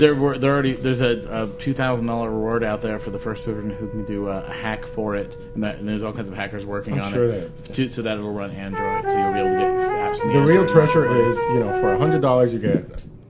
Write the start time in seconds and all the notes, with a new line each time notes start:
0.00 B4
8.72 A4
9.03 G4
9.31 F#4
9.88 G#4
10.18 A#4
10.48 B4
11.35 A#4
11.65 F#4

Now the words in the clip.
There were there already there's a, a two thousand dollar reward out there for the first person who can do a, a hack for it, and, that, and there's all kinds of hackers working I'm on sure it to, so that it'll run Android, so you'll be able to get apps in the. The real Android treasure marketplace. is, you know, for hundred dollars you get